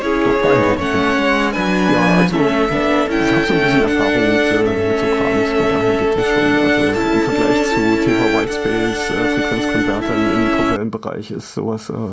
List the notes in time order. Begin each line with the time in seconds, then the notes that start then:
0.00 C#4 E4 G#4 C#5
0.40 B3 D#4
0.76 A3 C#4 C#5 F#5
1.17 G#3
1.52 F#3 D4 B4 G#5
1.93 F3
2.30 A3 C#4 A4 E5
2.68 B3 D4
3.07 C#4 E4 G5
3.48 A3 C#4
3.83 D4 F#5
4.61 A3 C#4 E5
6.16 D4 F#5
6.93 C#4 E4 A5
7.29 D4
7.70 E4
8.07 G5
8.47 D4 F#5
9.99 E4 E5
10.06 C#4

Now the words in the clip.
doch beeindruckend, finde ich. Ja, also ich habe so ein bisschen Erfahrung mit, äh, mit so Krams, von daher geht das schon. Also im Vergleich zu TV Whitespace, äh, Frequenzkonvertern im Mikrowellenbereich ist sowas äh,